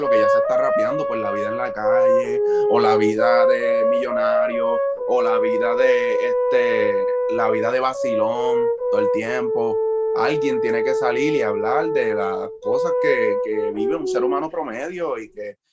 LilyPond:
\new Staff \with { instrumentName = "horn" } { \time 4/4 \tempo 4 = 133 cis''4 dis''4 cis''2 | c''4 gis'2 c''4 | cis''4 dis''4 cis''4 b'4~ | b'1~ |
b'4. cis''4 ais'4 b'8~ | b'8 a'2.~ a'8~ | a'1 | b'2 a'8 g'8 fis'4 | }